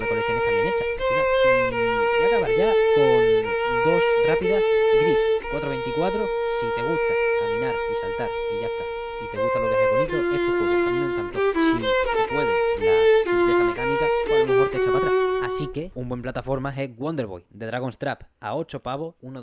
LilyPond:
\new Staff \with { instrumentName = "violin" } { \time 4/4 \tempo 4 = 122 ais'2 c''4. ais'8~ | ais'4 a'2 ais'4~ | ais'4 a'2 ais'4~ | ais'1~ |
ais'2. c''4~ | c''8 f'2~ f'8 g'8 e'8 | c''8 ais'16 a'16 ais'4 a'4 f'4 | ais'4 a'8 g'8 fis'2 | }